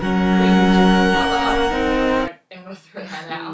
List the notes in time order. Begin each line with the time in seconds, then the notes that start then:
0.00 F#3 C#4 A#4 F#5
1.18 A#3
1.70 C4 D#4